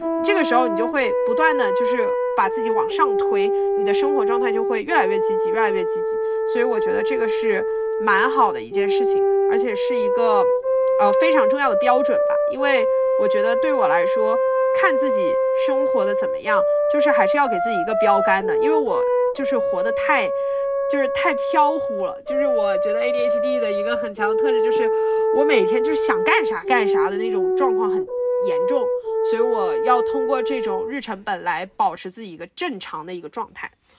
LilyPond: \new Staff \with { instrumentName = "horn" } { \time 4/4 \tempo 4 = 62 e'4 b'4. a'8 g'4~ | g'4 a'2.~ | a'4 g'4 b'4 c''4 | d''4 c''2.~ |
c''4 d''4 f''8 e''8 a'8 b'8 | cis''2. d''4~ | d''4 a'2~ a'8 g'8 | fis'4 b'4 a'2 | }